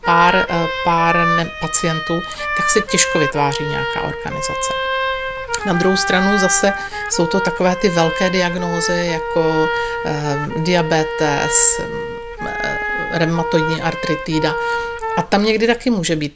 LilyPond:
\new Staff \with { instrumentName = "oboe" } { \time 4/4 \tempo 4 = 126 ais'4 c''4 d''4 dis''4~ | dis''4 d''4 c''4 ais'4~ | ais'4 c''2~ c''8 ais'16 gis'16 | g'2~ g'8 gis'8 ais'4 |
c''2 a'4 ais'4~ | ais'4. a'8 ais'2~ | ais'2 gis'2 | ais'4 c''4 ais'4. a'8 | }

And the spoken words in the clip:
pár, pár ne, pacientů, tak se těžko vytváří nějaká organizace. Na druhou stranu zase jsou to takové ty velké diagnózy jako eh, diabetes, Eh, reumatoidní artritída. A tam někdy taky může být